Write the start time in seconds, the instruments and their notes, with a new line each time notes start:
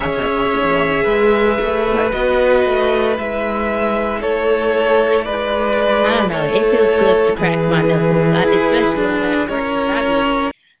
0.00 cello C#4, viola G#4, violin C#5 E5
1.03 cello G#3, violin B4
1.60 cello A3
2.12 cello B3, viola F#4, violin D#5
2.65 cello A3
3.14 cello G#3, viola E4, violin E5
4.21 cello A3, violin A4 C#5
5.24 cello G#3, violin B4 D5
6.28 cello A3, violin A4 C#5
7.37 cello E3, violin G#4 B4
8.42 cello E4
8.95 cello D4
9.48 cello C#4, violin A#4 C#5